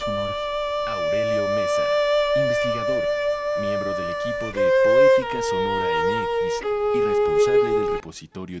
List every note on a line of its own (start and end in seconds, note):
0.00 4.53 D5
4.55 5.22 C5
5.22 6.61 A#4
6.62 8.00 G#4